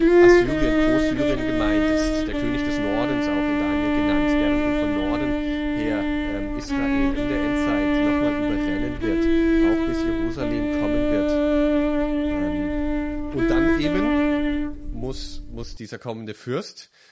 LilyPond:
\new Staff \with { instrumentName = "viola" } { \time 4/4 \tempo 4 = 130 f'4 dis'4. d'8 dis'4~ | dis'4 d'2.~ | d'1~ | d'2~ d'8 cis'4 d'8~ |
d'2.~ d'8 e'8~ | e'2~ e'8 d'4.~ | d'1~ | d'4 e'4 d'2 | }